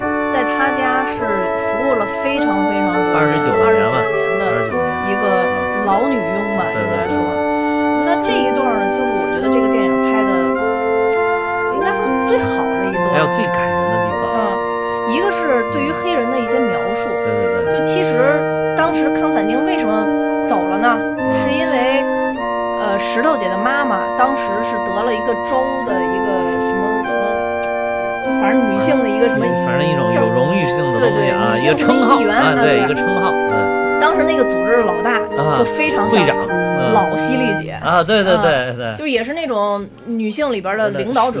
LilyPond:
<<
  \new Staff \with { instrumentName = "trumpet" } { \time 4/4 \tempo 4 = 51 d''4 e''4 fis''4 e''4 | d''4 e''4 fis''4 g''4 | e''4 f''4 g''4 a''4 | ais''4 f''2 g''4~ |
g''2 a''4 ais''4~ | ais''2 a''4 g''4~ | g''4 a''2 f''4 | g''8 f''8 dis''4 ais''4 g''4 | }
  \new Staff \with { instrumentName = "horn" } { \time 4/4 a'2~ a'8 d''8 cis''4 | b'4 a'2 g'4~ | g'4 a'4 ais'4 c''4 | d''2. dis''4 |
ais'2 c''4 d''4~ | d''2 a'4 d''4 | c''2. ais'8 gis'8 | g'4. gis'8 ais'2 | }
  \new Staff \with { instrumentName = "trombone" } { \time 4/4 fis'4 e'4 d'8 a'4 g'8 | fis'4 e'4 d'2 | c'4. f'4 e'8 f'4~ | f'2 ais'2 |
dis'2. f'4~ | f'1 | e'4 f'2. | d'4 dis'4. d'8 dis'4 | }
  \new Staff \with { instrumentName = "tuba" } { \time 4/4 d'4 cis'4 d'4 a4 | b4 cis'4 d'4 b4 | c'4 a4 g16 c'8. f4 | ais2. dis4 |
dis'4 d'4 c'4 ais4~ | ais2 c'4 ais4 | c'4 f4 f'4 d'8 c'8 | b4 c'8 ais8 gis8 g8 f8 dis8 | }
>>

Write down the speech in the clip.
在他家是服务了非常非常多年，29二十年了九年的二十九年，一个老女佣吧，应该说。那这一段呢，就是我觉得这个电影拍的，应该说最好的一段，还有段。最感人的地方。嗯，一个是对于黑人的一些描述，对对对，就其实当时康斯坦丁为什么走了呢？嗯是因为。呃，石头姐的妈妈当时是得了一个州的一个什么什么，就反正女性的一个什么反正一种叫有荣誉性的对对东西啊，女性什么一个称号啊，对，一个称号，对，当时那个组织的老大啊就非常像会长嗯老犀利姐，啊，对对对对，就也是那种女性里边的领导者。